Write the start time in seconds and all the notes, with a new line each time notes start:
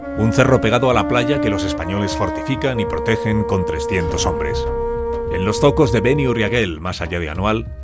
0.00 C#4
0.92 D4
1.81 D#4
2.73 A#3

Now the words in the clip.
un cerro pegado a la playa que los españoles fortifican y protegen con 300 hombres. En los zocos de Beni Uriagel, más allá de Anual,